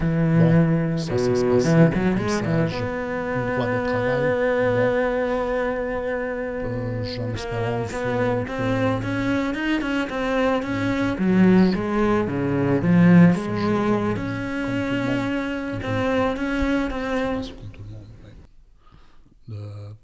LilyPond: \new Staff \with { instrumentName = "cello" } { \time 4/4 \tempo 4 = 110 e2 b,4 e8 fis8 | gis8 e8 b2.~ | b1~ | b4. ais4 b4 c'8~ |
c'8 cis'4 dis'8 cis'8 c'4 cis'8~ | cis'8 fis4 gis4 cis4 f8~ | f8 gis4. cis'2~ | cis'4 c'4 cis'4 c'4 | }